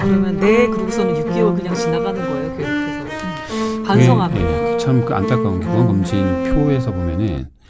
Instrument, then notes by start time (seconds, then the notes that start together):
double bass
0.00 G3
0.44 A3
0.88 A#3
1.27 F3
1.75 A#3
2.15 C4
2.62 D4
3.07 D#4
3.50 A3
3.93 F3
4.37 A#3
5.21 A3
5.65 F3
6.08 C4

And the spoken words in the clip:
그러면 네 그러고서는 6개월 그냥 지나가는 거예요. 계속해서 음. 반성합니다. 예, 참그 안타까운 게 구강 검진 표에서 보면은